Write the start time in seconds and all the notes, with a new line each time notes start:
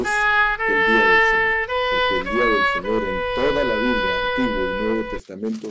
0.03 G#4
0.58 A4
1.68 B4
2.25 C#5
2.83 B4